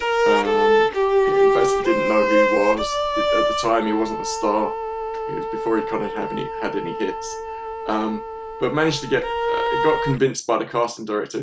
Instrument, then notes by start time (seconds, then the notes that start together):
violin
0.00 A#4
0.45 A4
0.94 G4
1.84 C5
2.77 D5
3.67 A4
9.21 A#4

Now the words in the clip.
Um, he basically didn't know who he was at the time. He wasn't a star. It was before he kind of had any had any hits. Um, but managed to get uh, got convinced by the casting director.